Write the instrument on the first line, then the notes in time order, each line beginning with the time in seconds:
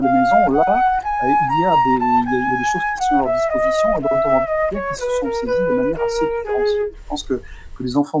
flute
0.00 F5
0.52 F#5
1.03 G#5
1.49 A#5
1.99 A5
2.25 G#5
2.98 F#5
3.24 E5
3.49 D#5
4.02 E5
4.47 D#5
4.73 C#5
4.98 B4
5.23 A#4
5.45 B4
5.96 A#4
6.44 G#4